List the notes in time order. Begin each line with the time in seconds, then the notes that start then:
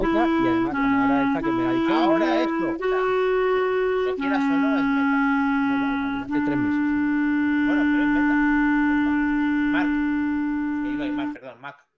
0.01 E4
0.70 C#4
1.40 E4
2.79 F#4
4.17 C#4
6.28 D4